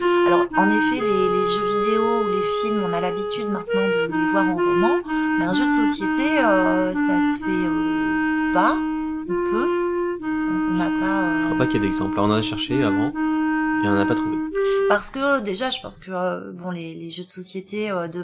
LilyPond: \new Staff \with { instrumentName = "clarinet" } { \time 4/4 \tempo 4 = 128 f'4 dis'4 gis'2~ | gis'2.~ gis'8. ais'16~ | ais'8. dis'4 f'4 dis'4 d'16~ | d'8. dis'2 d'4 dis'16~ |
dis'2.~ dis'8. f'16~ | f'4.~ f'16 dis'2~ dis'16~ | dis'2. d'4 | dis'2. g'4 | }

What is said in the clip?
Alors, en effet, les, les jeux vidéo ou les films, on a l'habitude maintenant de les voir en roman, mais un jeu de société, euh, ça se fait euh, pas ou peu. On n'a pas. euh, Je crois pas qu'il y ait d'exemple. On en a cherché avant et on n'en a pas trouvé. Parce que déjà, je pense que euh, bon, les, les jeux de société euh, de